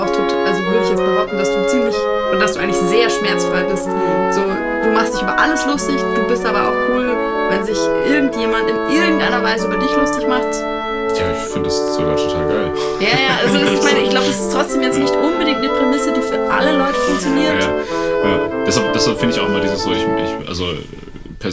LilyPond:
<<
  \new Staff \with { instrumentName = "oboe" } { \time 4/4 \tempo 4 = 94 cis''4. dis''8 f''4 dis''4 | cis''2 a'4 gis'4 | fis'4 cis''4 d''4 cis''4 | b'4 cis''2 d''4 |
e''2 d''2~ | d''2. e''4~ | e''2 d''4 c''4 | b'4 c''4 b'4 a'4 | }
  \new Staff \with { instrumentName = "horn" } { \time 4/4 gis'4 ais'8 c''8 cis''4 c''4 | gis'2 fis'4 e'4 | dis'4 fis'2 e'8 fis'8 | gis'4 a'2.~ |
a'1~ | a'4 b'4. a'8 g'4 | a'2~ a'8 b'8 e'8 fis'8 | gis'4 a'4 gis'4 e'4 | }
  \new Staff \with { instrumentName = "horn" } { \time 4/4 f'4 fis'4 gis'4. fis'8 | f'4 cis'2 b4~ | b4 a4 b4 cis'8 d'8 | e'2. d'4~ |
d'4 cis'4 fis'2~ | fis'4 g'4. f'8 e'8 d'8 | c'8 d'8 e'8 c'4 b8 c'8 d'8 | e'2 d'16 cis'16 d'8 cis'4 | }
  \new Staff \with { instrumentName = "bassoon" } { \time 4/4 cis'4 fis4 cis4 gis4 | cis4 f4 fis4 gis8 a8 | b4 fis4. gis8 a4 | e4 a4 g4 fis8 d8 |
a2 d2~ | d4 g8 a8 g4 c'8 b8 | a8 b8 c'8 a8 fis8 gis8 a4 | e8 d8 c8 d8 e4 a,4 | }
>>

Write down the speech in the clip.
auch total, also würde ich jetzt behaupten, dass du ziemlich und dass du eigentlich sehr schmerzfrei bist. Mhm. So, du machst dich über alles lustig, du bist aber auch cool, wenn sich irgendjemand in irgendeiner Weise über dich lustig macht. Ja, ich finde das sogar total geil. Ja, ja, also das, ich meine, ich glaube, das ist trotzdem jetzt ja. nicht unbedingt eine Prämisse, die für alle Leute funktioniert. Ja, ja, ja. Deshalb, deshalb finde ich auch mal dieses so, ich, ich, also per